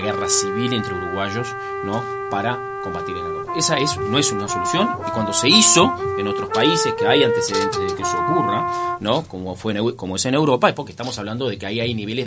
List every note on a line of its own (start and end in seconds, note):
0.00 3.47 G4
3.47 3.96 F4
3.96 4.46 G4
4.47 4.97 F4
5.00 5.50 E4
5.50 5.98 F4
5.98 6.48 G4
6.50 6.97 A4
6.97 7.47 A#4
7.50 7.72 A4
7.72 7.97 G4
8.00 9.00 F4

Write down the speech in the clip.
guerra civil entre uruguayos, ¿no? Para combatir el narcotráfico. Esa es, no es una solución, y cuando se hizo en otros países que hay antecedentes de que eso ocurra, ¿no? Como, fue como es en Europa, es porque estamos hablando de que ahí hay niveles